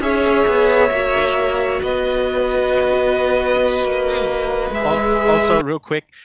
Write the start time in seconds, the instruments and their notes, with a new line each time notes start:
0.00 cello C#4, viola G#4, violin C#5 E5
0.46 cello B3
0.90 cello A#3, viola F#4
1.82 cello B3, violin B4 D#5
3.83 cello A#3
4.70 cello G#3, viola G#4, violin E5